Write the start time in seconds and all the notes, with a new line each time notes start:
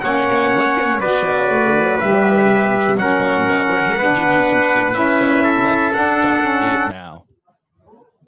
0.00 A#3 C#4 C#5 F#5
1.00 B3 F#4 B4 D5
1.49 A3
1.99 G3 G4 E5
2.97 F#3 C#4 A#4 F#5
3.97 B3 D4 B4
4.92 C#4 E4 E5
5.43 A4
5.93 D4 F#5
6.40 C#4